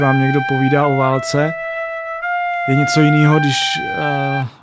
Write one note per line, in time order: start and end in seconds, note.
0.00 0.83 G5
0.83 1.11 F5
1.11 2.21 E5
2.21 3.31 F5
3.31 4.42 G5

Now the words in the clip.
vám někdo povídá o válce, je něco jiného, když a,